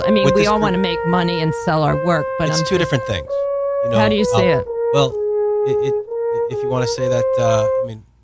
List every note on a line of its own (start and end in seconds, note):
0.00 0.46 C5
0.46 1.85 A#4
1.85 3.25 C5
3.26 4.17 C#5
4.17 4.63 B4
4.66 5.09 A#4
5.09 6.02 G#4
6.07 6.50 A#4
6.50 6.73 G#4
6.75 6.96 A#4
6.96 7.89 C5